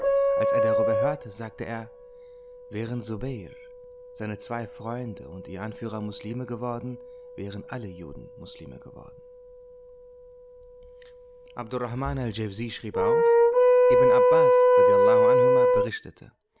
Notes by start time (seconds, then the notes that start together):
0.00 C#5
1.18 B4
12.94 A#4
13.52 B4